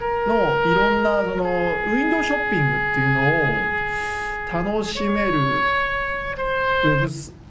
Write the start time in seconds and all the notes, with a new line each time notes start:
0.00 A#4
1.44 G#4
4.95 C#5
6.37 C5